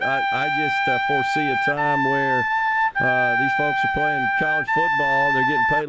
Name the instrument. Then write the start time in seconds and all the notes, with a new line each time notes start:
trumpet
0.00 G5
1.76 A5
2.94 G5
4.67 A5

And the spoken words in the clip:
I, I just uh, foresee a time where uh, these folks are playing college football, they're getting paid